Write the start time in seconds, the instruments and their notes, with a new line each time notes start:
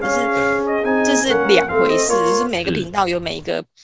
0.00 trombone C#4, tuba C#4, horn G#4, trumpet F5
0.66 trumpet D#5
0.83 tuba C4, trombone D#4, trumpet G#5
1.25 tuba A#3, trombone C#4, horn A#4, trumpet F#5
1.67 tuba A3, trombone C4, horn C5, trumpet F5
1.89 trumpet D#5
2.07 tuba A#3, trombone F4, horn A#4, trumpet C#5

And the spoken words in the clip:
这是这是两回事，就是每个频道有每一个